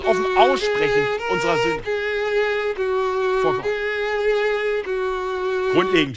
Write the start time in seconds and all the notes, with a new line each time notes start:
0.02 F#4
0.60 G#4
1.18 A#4
1.85 G#4
2.76 F#4
3.62 G#4
4.85 F#4